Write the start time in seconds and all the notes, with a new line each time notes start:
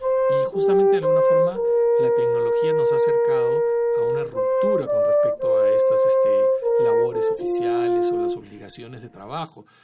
0.00 C5
0.52 G4
1.01 C5
1.54 A#4
4.33 C5
4.86 D5
5.39 C5
6.62 A#4
7.12 A4
7.39 F4